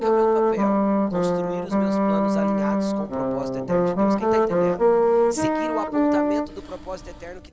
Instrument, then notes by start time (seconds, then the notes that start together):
bassoon
0.00 A3
0.55 G3
1.10 F3
1.70 G3
3.08 C3
3.68 F3
3.95 G3
4.20 A3
4.49 F3
4.78 A#3
5.36 D#4
5.91 D4